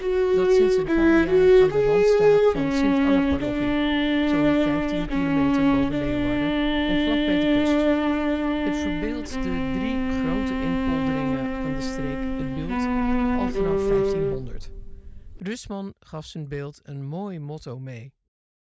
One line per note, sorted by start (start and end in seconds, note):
0.00 0.85 F#4
0.87 1.27 E4
1.27 1.69 F#4
1.70 2.54 G#4
2.54 3.39 C#4
3.40 5.09 D4
5.09 5.91 C#4
5.91 9.29 D4
9.30 12.68 C4
12.68 13.52 B3
13.53 14.38 G3